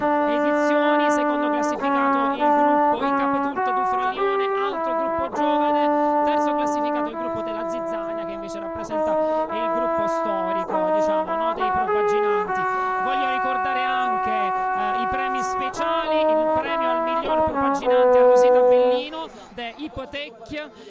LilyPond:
\new Staff \with { instrumentName = "trombone" } { \time 4/4 \tempo 4 = 101 d'2. cis'4 | d'4 cis'4 fis'4 g'4 | e'4 d'2. | e'2. dis'4 |
e'2 dis'4 e'8 fis'8 | gis'4 fis'2.~ | fis'2~ fis'8 e'8 dis'4 | e'4 dis'8 cis'8 b2 | }